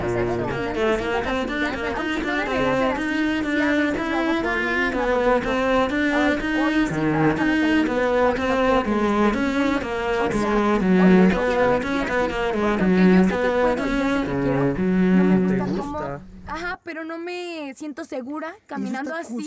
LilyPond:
\new Staff \with { instrumentName = "cello" } { \time 4/4 \tempo 4 = 122 ais,4 ais8 a8 ais8 c'8 d'8 ais8 | dis'8 d'8 c'4 dis'4 d'4 | e'4 f'4 b4 c'4 | d'4 dis'4 dis4 dis'4 |
b4 c'4 gis4 cis'4 | ais4 gis4 fis4 b4 | cis'8 b8 ais8 gis8 fis4 b4 | cis'4 cis4 fis2 | }